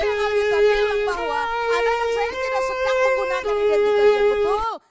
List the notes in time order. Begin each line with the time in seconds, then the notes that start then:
0.00 G#4
1.16 A#4
2.32 C5
3.43 G#4